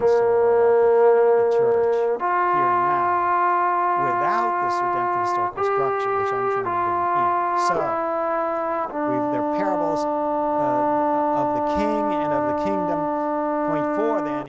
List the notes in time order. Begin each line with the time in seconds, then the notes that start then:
0.00 A#3
2.19 F4
5.56 G4
6.64 F4
7.77 E4
8.89 D4